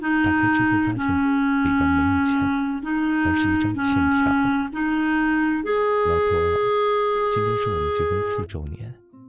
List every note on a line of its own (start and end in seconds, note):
0.00 0.94 D#4
0.95 2.82 C#4
2.82 3.75 D#4
3.75 4.68 C#4
4.72 5.63 D#4
5.63 8.45 G#4